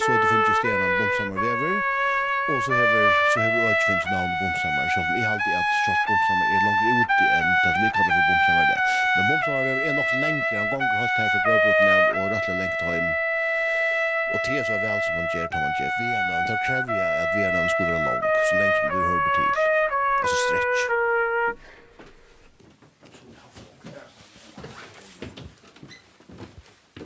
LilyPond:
\new Staff \with { instrumentName = "trumpet" } { \time 4/4 \tempo 4 = 89 a'4 b'4 cis''2 | d''4 e''4 fis''2 | gis''4 a''4. g''8 fis''8 g''16 a''16 | g''4 fis''4 e''2 |
fis''4 dis''4 e''2~ | e''2. fis''4~ | fis''4 e''2 dis''4 | cis''4 dis''8 cis''8 b'4 ais'4 | }